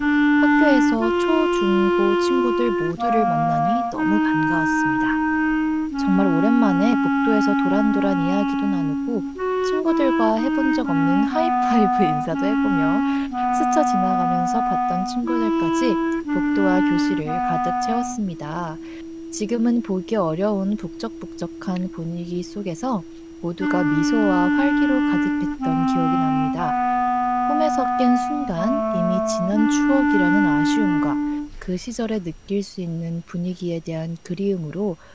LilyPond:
\new Staff \with { instrumentName = "clarinet" } { \time 4/4 \tempo 4 = 61 d'4 f'2 ais4 | dis'2 cis'2~ | cis'4. fis'8 e'8 dis'8 cis'8 b8~ | b8 cis'4 b2 e'8~ |
e'8 d'4 b4 e'4.~ | e'1 | d'2 c'4 b4~ | b4 a4 d'2 | }